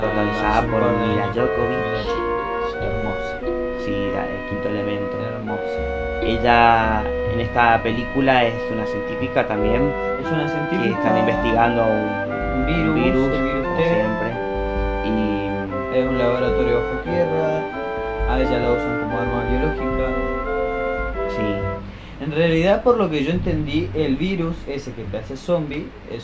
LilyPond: <<
  \new Staff \with { instrumentName = "trumpet" } { \time 4/4 \tempo 4 = 88 dis''4 cis''4 dis''4 cis''4 | fis''4 dis''2. | fis''2 dis''2~ | dis''2 e''4 g''4 |
a''4 g''4 f''4 e''4 | a''4 g''2 e''4 | fis''4 g''2 f''4 | g''4 e''4 f''4 e''4 | }
  \new Staff \with { instrumentName = "horn" } { \time 4/4 ais'2 c''4 ais'4 | cis''4 b'2. | cis''2 b'2~ | b'1 |
d''2. c''4~ | c''4 b'2 g'4 | a'4 g'4 a'2 | g'2 c''4 b'4 | }
  \new Staff \with { instrumentName = "trombone" } { \time 4/4 fis'4 f'4 fis'4 f'4 | fis'1~ | fis'1~ | fis'2 b4 e'4 |
f'4 d'4 g'2 | f'8 e'8 d'2 c'4~ | c'4 d'4 e'4 d'4~ | d'4 c'2 e'4 | }
  \new Staff \with { instrumentName = "tuba" } { \time 4/4 dis'4 ais4 a4 ais4~ | ais4 b2. | ais2 b2~ | b2 g4 e'4 |
d'4 b2 c'4 | f4 g2 c'8 b8 | a4 b4 cis'4 d'4 | b4 c'8 b8 a4 g4 | }
>>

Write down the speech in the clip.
protagonizada por Mila. Djokovic, Mila. Hermosa. sí, la de quinto elemento. Hermosa. Ella en esta película es una científica también, Es una científica. que están investigando un, un virus, el virus como T. siempre. Y Es un laboratorio bajo tierra. A ella la usan como arma biológica. sí, En realidad, por lo que yo entendí, el virus ese que te hace zombie, eh,